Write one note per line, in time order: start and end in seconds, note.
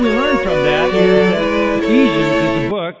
0.00 0.45 A#3
0.00 1.37 F#4
0.00 0.47 C#5
0.00 0.46 C#5
0.46 0.91 B3
0.46 0.91 B4
0.46 1.81 D5
0.91 1.34 F#3
0.91 1.36 A4
1.34 1.79 G#3
1.34 2.71 E4
1.34 1.80 B4
1.80 2.71 A3
1.80 2.71 A4
1.80 2.71 C#5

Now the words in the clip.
we learn from that is that Ephesians is a book